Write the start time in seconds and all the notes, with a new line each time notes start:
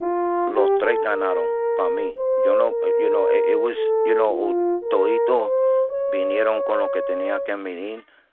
0.00 F4
0.54 G4
0.82 A4
1.08 A#4
2.16 C5
2.68 A#4
3.74 A4
4.29 F4
4.82 A#4
5.36 C5
5.89 C#5